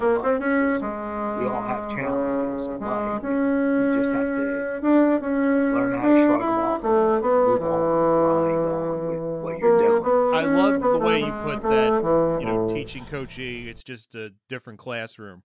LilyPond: \new Staff \with { instrumentName = "bassoon" } { \time 4/4 \tempo 4 = 150 ais8 c'8 cis'4 gis2~ | gis4 cis2 gis4 | cis'1 | d'4 cis'2 d'4 |
e'4 a4 b4 e4~ | e1 | ais4 b4 cis'4 b8 a8 | gis4 a4 e4 a,4 | }